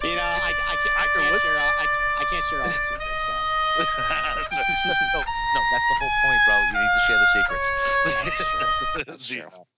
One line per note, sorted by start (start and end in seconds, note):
0.00 2.99 D5
2.99 4.49 D#5
4.50 5.25 G5
5.26 6.00 A#5
6.00 6.74 G#5
6.74 7.48 F5
7.48 8.23 C#5
8.24 8.99 D#5